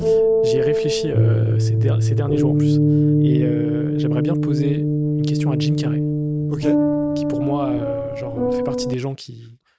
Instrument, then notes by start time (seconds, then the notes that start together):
tuba
0.00 A3
1.13 A2
2.30 D3
6.62 D4
7.77 C#4
8.37 B3